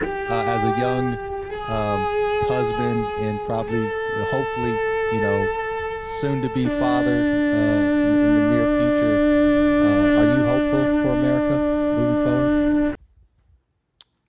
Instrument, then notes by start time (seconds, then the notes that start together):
cello
0.03 G4
1.50 G#4
3.68 A4
6.64 D4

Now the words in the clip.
Uh, as a young um, husband and probably, uh, hopefully, you know, soon to be father uh, in in the near future, uh, are you hopeful for America moving forward?